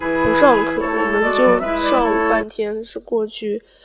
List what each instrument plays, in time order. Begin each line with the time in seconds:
0.00 bassoon E3, clarinet E4, oboe G#4, flute B4
0.79 bassoon A3, oboe A4, flute C#5
1.20 bassoon G#3, clarinet F#4, flute D5
1.45 bassoon F#3
1.59 bassoon G#3, clarinet E4, oboe B4, flute E5
1.81 flute D5
2.03 bassoon A3, oboe A4, flute C#5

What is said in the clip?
不上课，我们就上午半天是过去